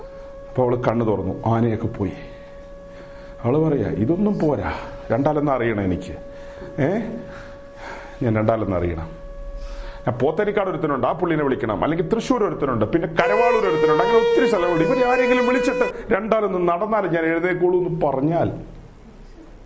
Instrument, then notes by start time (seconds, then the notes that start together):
violin
0.00 C#5
13.19 B4
13.62 A#4
14.55 B4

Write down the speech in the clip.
അപ്പൊ അവൾ കണ്ണു തുറന്നു. ആനയൊക്കെ പോയി. അവൾ പറയാ ഇതൊന്നും പോരാ. രണ്ടാലെന്ന് അറിയണം എനിക്ക്. ഏ? ഞാൻ രണ്ടാലെന്ന് അറിയണം. ഞാൻ പോത്തനിക്കാട് ഒരുത്തനുണ്ട്. ആ പുള്ളിനെ വിളിക്കണം. അല്ലെങ്കിൽ തൃശ്ശൂർ ഒരുത്തനുണ്ട്. പിന്നെ കരവാളൂർ ഒരുത്തനുണ്ട്. അങ്ങനെ ഒത്തിരി സ്ഥലങ്ങളുണ്ട്. ഇവർ ആരെങ്കിലും വിളിച്ചിട്ട് രണ്ടാലൊന്ന് നടന്നാലും ഞാൻ എഴുതേക്കുള്ളൂ എന്ന് പറഞ്ഞാൽ